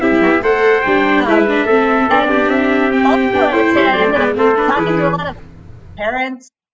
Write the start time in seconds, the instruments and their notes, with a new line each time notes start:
0.00 tuba C4, viola E4, trumpet G4 E5
0.21 tuba B3
0.42 tuba A3, viola A4, trumpet C5 F#5
0.81 tuba G3, viola D4, trumpet G5
1.25 tuba G#3, viola E4, trumpet B4 E5
1.47 viola D4
1.65 tuba A3, viola C4, trumpet A4
2.08 tuba B3, viola D4, trumpet D5
2.29 trumpet G4
2.47 tuba C4, trumpet E5
2.90 viola C4, trumpet G5
3.33 tuba B3, viola D4
3.51 tuba A3, viola E4, trumpet C5
3.74 tuba G3, trumpet E5
3.91 tuba F#3, viola A3, trumpet D5
4.13 tuba G#3, viola B3, trumpet B4
4.34 tuba A3, viola C4, trumpet A4 C5
4.55 viola D4, trumpet B4
4.76 tuba E3, viola E4, trumpet G#4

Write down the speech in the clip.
in math. Um, and also, I would say I ended up talking to a lot of parents,